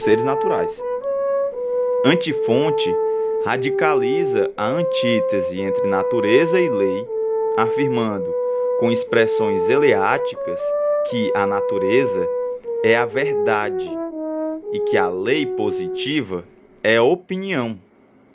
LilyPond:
\new Staff \with { instrumentName = "horn" } { \time 4/4 \tempo 4 = 119 a'4. b'8 cis''4 b'4~ | b'8 a'2~ a'8 g'4~ | g'4 c''2 b'4~ | b'2 a'2 |
b'2 a'2 | b'8 cis''8 d''4 b'2~ | b'4 ais'4 gis'4 fis'8 e'8 | dis'4 gis'4 fis'2 | }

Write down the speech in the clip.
seres naturais. Antifonte radicaliza a antítese entre natureza e lei, afirmando, com expressões eleáticas, que a natureza é a verdade e que a lei positiva é a opinião,